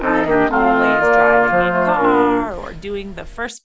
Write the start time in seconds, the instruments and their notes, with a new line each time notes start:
0.00 bassoon C4, clarinet D#4, oboe A4, flute D#5
0.25 bassoon A#3, clarinet D4, oboe G4
0.48 bassoon A3, clarinet C4, oboe F4, flute F5
0.76 flute D#5
1.00 bassoon A#3, clarinet A#3, flute D5
1.50 bassoon F3, flute C5
1.70 clarinet A3
1.95 bassoon A#2, clarinet D4, flute A#4